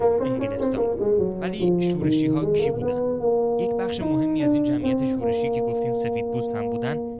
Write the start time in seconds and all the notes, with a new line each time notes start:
0.00 A#3
0.19 C4
0.39 C#4
0.60 C4
0.76 A#3
0.99 G#3
1.18 F#3
1.60 F3
2.00 D#3
2.41 G#3
2.59 A#3
2.81 B3
3.20 A#3
4.00 D#4
4.39 D4
4.82 C4
5.20 A#3